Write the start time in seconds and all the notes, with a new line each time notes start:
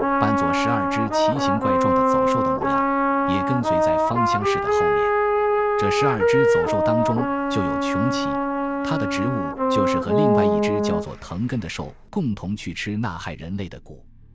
0.00 C#4
1.10 D#4
1.35 C#4
1.60 C4
2.62 C#4
3.63 D#4
4.15 F4
4.41 G4
4.66 G#4
6.18 A#4
6.65 D#4
7.18 C#4
9.56 C4
10.05 G#3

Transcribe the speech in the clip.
扮作十二只奇形怪状的走兽的模样，也跟随在方相氏的后面。这十二只走兽当中就有穷奇，它的职务就是和另外一只叫做藤根的兽共同去吃那害人类的蛊。